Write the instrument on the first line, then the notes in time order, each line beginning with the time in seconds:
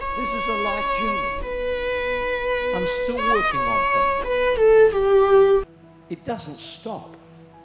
viola
0.00 C#5
1.41 B4
3.17 C#5
3.34 D#5
3.51 C#5
4.24 B4
4.57 A4
4.92 G4